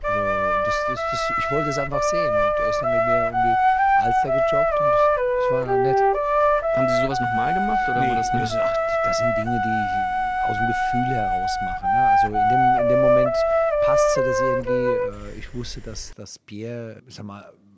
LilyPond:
\new Staff \with { instrumentName = "flute" } { \time 4/4 \tempo 4 = 127 d''2 e''2 | d''2 e''4 fis''4 | g''8 fis''8 e''4 d''4 b'4 | g'4 d''4 e''4 fis''4~ |
fis''2 e''2 | fis''1~ | fis''4 g''4 fis''4 d''4 | e''4 d''4 c''4 b'4 | }